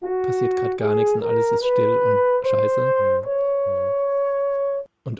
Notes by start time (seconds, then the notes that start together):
0.01 F#4
0.79 G#4
1.21 A#4
1.61 B4
2.42 C5
3.23 C#5